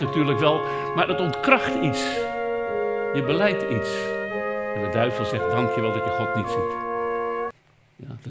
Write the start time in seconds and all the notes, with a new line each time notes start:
0.00 C#3 F4 G#4 C#5
1.06 C#4 G#4 C#5 F5
1.65 C4
2.13 A#3 A#4
2.67 G#3
3.23 G3 D#5
4.29 G#3 G#4 C5
5.36 A3 F4 F5
6.43 A#3 A#4 C#5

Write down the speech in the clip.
natuurlijk wel, maar het ontkracht iets. Je beleidt iets. En de duivel zegt, dank je wel dat je God niet ziet. De